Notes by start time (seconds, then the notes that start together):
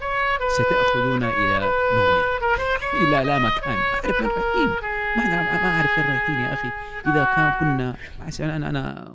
0.00 C#5
0.39 B4
1.21 C#5
1.61 B4
2.41 A#4
2.57 C5
2.80 C#5
3.23 D#5
3.61 C#5
4.03 B4
4.22 A#4
4.81 G#4
7.04 F#4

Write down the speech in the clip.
ستاخذنا إلى نوير إلى لا مكان. ما أعرف وين رايحين. ما أعرف- ما أعرف فين رايحين يا أخي. إذا كان كنا أنا أنا